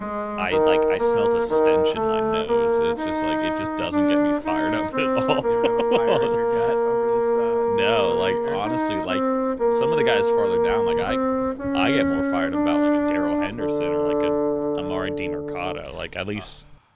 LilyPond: \new Staff \with { instrumentName = "bassoon" } { \time 4/4 \tempo 4 = 122 gis4 dis4 ais4 dis4 | a4 ais4 dis'2 | d'4 dis'4 c'4 ais4~ | ais1~ |
ais4. dis'4 c'4 ais8~ | ais2~ ais8 c'4 cis'8~ | cis'4. d'2 d8~ | d1 | }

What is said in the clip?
I like I smelt a stench in my nose. It's just like it just doesn't get me fired up at all. You don't have a fire in your gut over this. Uh, this no, like here? honestly, like some of the guys farther down, like I I get more fired about like a Darrell Henderson or like a Emari Demercado. Like at least